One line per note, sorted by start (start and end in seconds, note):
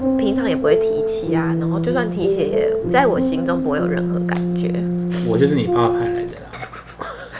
0.00 0.62 C4
0.62 1.25 A3
1.25 1.88 E3
1.88 2.20 F3
2.21 2.51 G3
2.51 2.83 A3
2.84 3.16 F3
3.16 3.77 C4
3.77 5.66 F3
5.66 6.30 F4